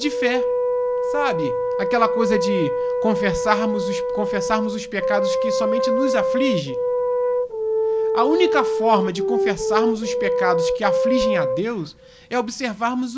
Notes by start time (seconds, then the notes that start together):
0.00 B4
4.98 C5
6.66 B4
7.49 A4
9.14 G4
9.56 A4
10.02 B4
10.81 C5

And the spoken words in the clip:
de fé. Sabe? Aquela coisa de confessarmos os, confessarmos os pecados que somente nos aflige. A única forma de confessarmos os pecados que afligem a Deus é observarmos